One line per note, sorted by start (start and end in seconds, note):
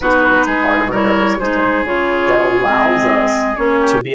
0.00 0.46 B3
0.00 0.93 D#4
0.00 0.46 F#4
0.00 0.90 B4
0.46 0.92 G#3
0.46 0.91 G#4
0.91 1.38 G3
0.91 1.39 E4
0.91 1.37 A#4
0.91 1.39 C#5
1.39 1.84 G#3
1.39 1.85 D#4
1.39 3.80 G#4
1.39 1.85 C5
1.84 2.64 C#3
1.84 2.66 F4
1.84 2.65 C#5
2.64 3.56 G#3
2.64 3.56 C4
2.64 3.56 D#5
3.56 4.01 A#3
3.56 4.01 C#4
3.56 4.01 C#5
3.80 4.01 G4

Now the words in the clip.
system. It's part of our nervous system that allows us to be